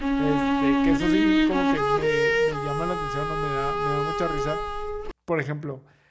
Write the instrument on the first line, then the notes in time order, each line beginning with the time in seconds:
viola
0.00 C#4
0.99 D#4
1.51 C#4
1.76 G#4
2.02 A#4
2.52 G#4